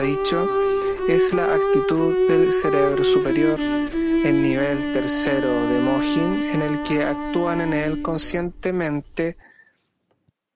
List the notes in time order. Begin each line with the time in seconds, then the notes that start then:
0.00 G4
0.98 F#4
1.31 G4
1.98 F#4
2.61 G4
2.92 F#4
3.27 E4
3.56 D4
3.92 E4
4.56 D4